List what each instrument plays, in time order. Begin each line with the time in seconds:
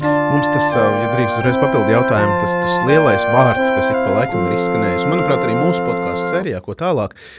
0.00 tuba D4, trombone F4, horn D5, trumpet A5
0.71 tuba A#3, trumpet G5
1.42 tuba C4, trombone E4, horn C5
2.15 tuba F3, trombone F4, trumpet A5
2.86 tuba A#3, horn D5, trumpet G5
3.54 tuba C4, trombone E4, horn C5
3.93 trumpet F5
4.30 tuba F3, trombone C4, horn A4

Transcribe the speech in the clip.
Mums tas, eh, ja drīkst uzreiz papildu jautājumu, tas, tas lielais vārds, kas ik pa laikam ir izskanējis, manuprāt, arī mūsu podkāstu sērijā, ko tālāk,